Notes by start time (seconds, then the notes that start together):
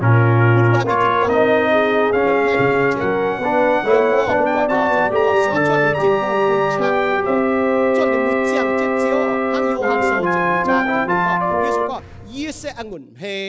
0.00 A#2 C#4 F4 A#4
0.83 A#3 F4 A#4 C#5
1.26 C4 D#4 D#5
1.70 G#4
2.12 C#4 F5
2.58 C#3
2.96 F#3 A#4 F#5
3.38 B3 D4 B4
3.83 A3 E4 C#5
4.27 B3 D4 D5
4.45 G5
4.67 C4 F#4 A5
4.88 B3
5.11 A3 G4 A#5
5.32 G3
5.51 D3 A4 A5
5.94 G3 G4 A#5
6.78 B3 G5
7.24 C4 C5 E5
9.78 G#3 C4 F5
9.99 G3
10.18 F3 F4 G#5
10.64 C4 G5
10.87 E4
11.06 F3 F4 A5
11.40 D5
11.50 A#3 A#4